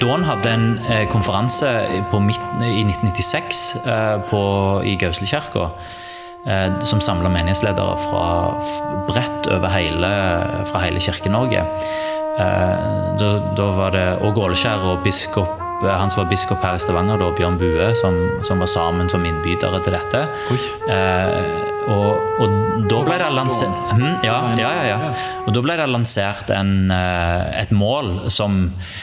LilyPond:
\new Staff \with { instrumentName = "trombone" } { \time 4/4 \tempo 4 = 75 g'4 f'2.~ | f'1~ | f'16 d'2.~ d'8.~ | d'2 dis'2~ |
dis'2 cis'4 dis'8 f'8 | fis'4 gis'4 ais'4 gis'4~ | gis'2 a'8 gis'4 a'8~ | a'8 gis'16 fis'16 f'4 fis'2 | }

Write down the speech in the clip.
Dawn hadde en eh, konferanse på midt, i 1996 eh, på, i Gauselkirka. Eh, som samla menighetsledere fra bredt over hele, fra hele Kirke-Norge. Eh, da, var det Åge Åleskjær og biskop han som var biskop her i Stavanger, da, Bjørn Bue, som, som var sammen som innbydere til dette. Eh, og, og da ble det lansert hm, ja, ja, ja. Og da ble det lansert en, eh, et mål som